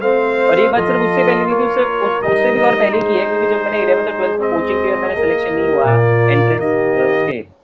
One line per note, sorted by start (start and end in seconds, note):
0.00 0.73 A3
0.00 0.75 C4
0.00 0.72 C5
0.00 0.74 F5
0.72 1.48 F3
0.72 2.22 F4
0.72 1.46 A4
0.72 1.48 D#5
1.48 2.21 A#3
1.48 2.94 A#4
1.48 2.22 C#5
2.22 2.95 G3
2.22 4.38 D#4
2.22 2.93 D#5
2.93 5.14 G#3
2.93 5.51 G#4
2.93 4.39 C5
4.38 5.11 C4
4.38 5.86 D#5
5.13 7.31 A#3
5.13 5.84 A#3
5.52 5.88 G4
5.84 6.57 A#2
5.84 6.61 F4
5.84 6.59 D5
6.57 7.30 D#3
6.57 7.31 G4
6.57 7.31 D#5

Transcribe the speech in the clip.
और ये बात सिर्फ़ उससे पहले नहीं थी उससे उस, उससे भी और पहले की है क्योंकि जब मैंने इलेवंथ और ट्वेल्थ में कोचिंग ली और मेरा सिलेक्शन नहीं हुआ एंट्रेंस उसके